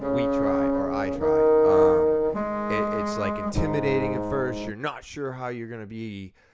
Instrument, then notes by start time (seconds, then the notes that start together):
bassoon
0.00 C#3
1.19 D#3
2.33 G#3
3.54 G#2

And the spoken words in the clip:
we try or I try. Um, it, it's like intimidating at first. You're not sure how you're going to be